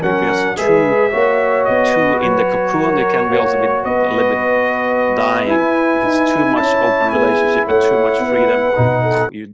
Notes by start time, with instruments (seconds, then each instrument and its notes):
0.00 tuba F#3, trombone C#4, horn A#4, trumpet F#5
0.56 tuba G#3, trombone G#4, horn B4, trumpet E5
1.10 tuba A#3, trombone F#4, horn C#5
1.64 tuba B3, trumpet D#5
1.91 horn B4
2.20 tuba F#3, trumpet C#5
2.75 horn A#4
3.28 tuba A#3, horn C#5
3.83 tuba B3, horn B4, trumpet D#5
5.46 trombone E4, tuba E4, trumpet G#5
6.03 tuba D#4
6.56 tuba C#4, horn C#5, trumpet A5
7.10 tuba B3, horn G#4, trumpet G#5
7.66 tuba A3, horn C#5, trumpet F#5
8.19 tuba B3, horn B4
8.75 tuba B2, trombone D#4
9.02 horn A4